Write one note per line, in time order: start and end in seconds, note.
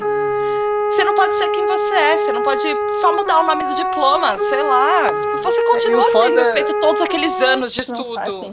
0.00 3.25 G#4
3.25 4.34 F#4
4.36 5.44 G#4
5.44 6.54 A#4
6.54 7.09 G#4
7.09 7.61 F#4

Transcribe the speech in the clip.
Uhum. Você não pode ser quem você é, você não pode só mudar o nome do diploma, sei lá. Tipo, você continua É, o foda- tendo feito todos aqueles anos de Não faz estudo.